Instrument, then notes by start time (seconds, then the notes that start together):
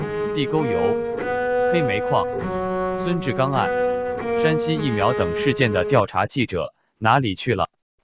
double bass
0.00 G#3
0.59 A#3
1.20 B3
2.41 F#3
3.59 B3
4.20 A#3
4.77 G#3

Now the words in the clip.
地沟油、黑煤矿、孙志刚案、山西疫苗等事件的调查记者哪里去了？